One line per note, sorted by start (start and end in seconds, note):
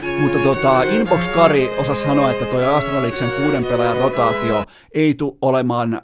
0.00 0.52 C#3
0.00 0.53 F4
0.00 0.79 C#5
0.00 0.52 G#5
0.52 1.04 D#3
0.52 1.05 F#4
0.52 1.04 F#5
0.79 1.05 C5
1.04 1.28 F3
1.04 3.11 G#4
1.04 1.56 C#5
1.04 1.56 F5
1.28 1.54 F#3
1.56 2.59 G#3
1.56 2.59 C5
1.56 2.59 D#5
2.59 3.11 C#4
2.59 3.64 C#5
2.59 3.10 E5
3.10 3.60 A#3
3.10 4.14 F#4
3.10 3.61 F#5
3.60 4.12 B3
3.60 4.64 B4
3.60 4.13 D#5
4.13 4.64 G#3
4.13 4.64 G#4
4.13 4.64 E5